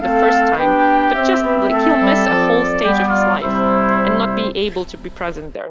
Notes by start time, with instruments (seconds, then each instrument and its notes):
0.00 bassoon A3, clarinet C4, oboe A4, flute F5
0.55 bassoon B3, clarinet D4, oboe G4, flute G5
1.13 bassoon C4, clarinet C4, flute E5
1.42 bassoon B3
1.70 bassoon A3, oboe A4
2.00 bassoon G3
2.26 bassoon F3, flute D5
2.83 bassoon G3, clarinet B3, oboe G4
3.08 oboe F4
3.40 bassoon C3, clarinet G3, oboe E4, flute C5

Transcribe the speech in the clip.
the first time but just like he'll miss a whole stage of his life and not be able to be present there